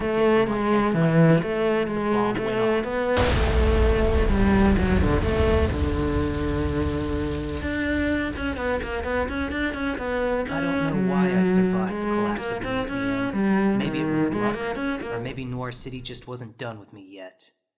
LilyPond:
\new Staff \with { instrumentName = "cello" } { \time 4/4 \tempo 4 = 126 a4 gis4 e4 a4 | gis4 a4 b4 a4~ | a4 g4 fis8 d8 a4 | d1 |
d'4. cis'8 b8 ais8 b8 cis'8 | d'8 cis'8 b4 cis'4 fis4~ | fis4 gis4 ais8 c'8 cis'4 | g4 dis4 gis8 ais8 cis'8 ais8 | }